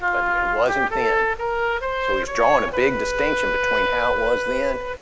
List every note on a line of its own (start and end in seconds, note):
0.00 0.67 F4
0.67 0.90 G4
0.90 1.35 A4
1.38 1.81 A#4
1.81 2.26 C5
2.26 2.72 C#5
2.72 4.97 B4